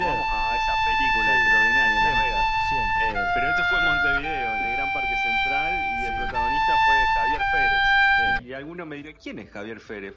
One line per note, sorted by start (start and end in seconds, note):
0.00 3.14 A5
3.14 4.19 F5
4.22 6.33 G5
6.33 7.38 A5
7.38 8.39 G5